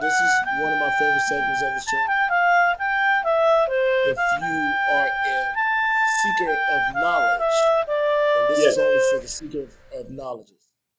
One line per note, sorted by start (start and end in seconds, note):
0.00 0.44 F#5
0.44 1.83 G5
1.86 2.07 A5
2.07 2.29 G5
2.29 2.75 F5
2.78 3.23 G5
3.23 3.67 E5
3.67 4.13 C5
4.16 4.39 F5
4.40 5.54 G5
5.54 6.46 A5
6.46 6.92 G5
6.93 7.38 F5
7.38 7.84 E5
7.87 8.74 D5
8.74 9.20 C5